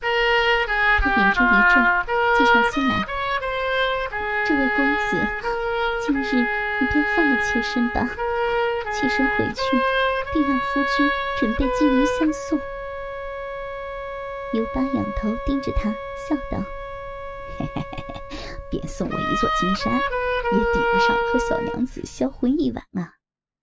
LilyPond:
\new Staff \with { instrumentName = "oboe" } { \time 4/4 \tempo 4 = 88 ais'4 gis'8 g'8 f'4 ais'4 | dis''8 cis''8 c''4 gis'2 | ais'4 gis'2. | ais'4 gis'4 c''4 cis''4~ |
cis''4 b'4 cis''2~ | cis''1~ | cis''1 | dis''4 cis''8 b'8 ais'2 | }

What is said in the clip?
他眼珠一转，计上心来。这位公子，今日你便放了妾身吧，妾身回去定让夫君准备金银相送。尤巴仰头盯着他，笑道：“嘿嘿嘿嘿，便送我一座金山，也抵不上和小娘子销魂一晚啊！